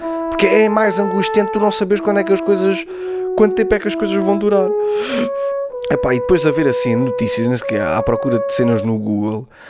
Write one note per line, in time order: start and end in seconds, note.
0.00 0.62 E4
0.62 1.89 A4
1.91 2.86 E4
2.86 3.81 F#4
3.81 4.44 E4
4.44 5.06 G#4
5.06 5.69 C#5
5.70 7.59 B4
7.59 8.85 C#5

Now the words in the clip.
Porque é mais angustiante tu não saberes quando é que as coisas. Quanto tempo é que as coisas vão durar. Epá, e depois de haver assim notícias que à procura de cenas no Google,